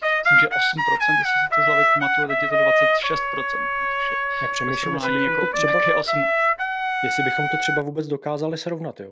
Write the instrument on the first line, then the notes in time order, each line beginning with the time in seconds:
trumpet
0.02 D#5
0.24 F5
0.50 F#5
0.77 A#5
0.99 G#5
1.24 F#5
1.50 E5
2.00 F#5
2.28 E5
2.51 D#5
3.02 C#5
5.02 B4
5.52 D5
6.06 E5
6.58 F#5